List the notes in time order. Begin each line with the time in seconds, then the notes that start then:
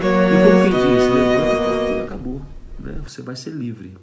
0.00 F#3 A#3 F#4 C#5
0.69 B2 B3 D#5
1.40 A#3